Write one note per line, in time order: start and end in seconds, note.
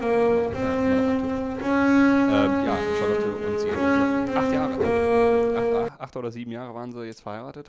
0.00 0.53 A#3
0.53 1.60 C4
1.60 2.66 C#4
2.66 3.73 G#3
3.74 4.27 C#4
4.27 4.80 C4
4.83 5.88 A#3